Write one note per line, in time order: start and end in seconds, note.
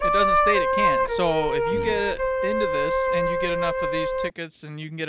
0.00 0.54 D5
0.54 1.07 C5
1.07 2.14 A#4
2.17 4.30 C5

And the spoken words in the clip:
It doesn't state it can't. So if Hmm. you get into this and you get enough of these tickets and you can get